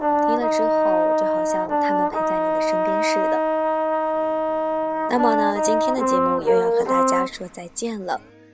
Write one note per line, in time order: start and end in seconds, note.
0.00 0.41 D4
0.41 1.69 D#4
1.69 2.12 D4
2.14 5.14 D#4
5.17 5.54 D4
5.54 5.97 D#4
5.99 6.42 C4
6.42 6.85 A#3
6.86 7.29 C4